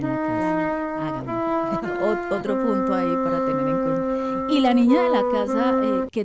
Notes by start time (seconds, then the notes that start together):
0.00 D#4
1.26 E4
1.83 F4
2.44 C4
4.86 B3
5.45 C4